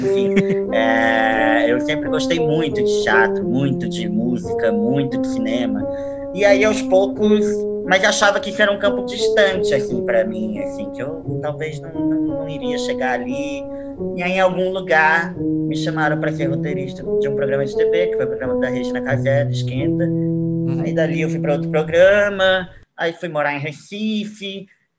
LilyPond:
\new Staff \with { instrumentName = "tuba" } { \time 4/4 \tempo 4 = 88 g4 c'4 d'4 c'8 ais8 | gis8 g8 f4. ais4 c'8~ | c'8 cis'4 c'4 gis4 cis'8~ | cis'4 b8 a8 gis8 fis4 cis'8~ |
cis'8 cis4 dis'8 cis'8 b4 cis'8~ | cis'8 fis2 dis4. | e8 fis8 gis4 a4 b4 | b,4 e2. | }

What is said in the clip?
enfim, é, eu sempre gostei muito de teatro, muito de música, muito de cinema, e aí, aos poucos, mas achava que isso era um campo distante, assim, para mim, assim, que eu talvez não, não, não, iria chegar ali. E aí, em algum lugar, me chamaram para ser roteirista de um programa de TV, que foi o programa da Regina Casé, do Esquenta. Uhum. Aí, dali, eu fui para outro programa, aí fui morar em Recife,